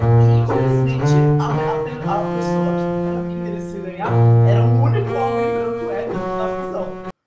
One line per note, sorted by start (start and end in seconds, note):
0.00 0.50 A#2
0.51 1.00 C3
1.00 1.51 D3
1.52 2.02 D#3
2.02 4.06 F3
4.07 5.07 A#2
5.07 6.08 A#3
6.12 7.10 F#3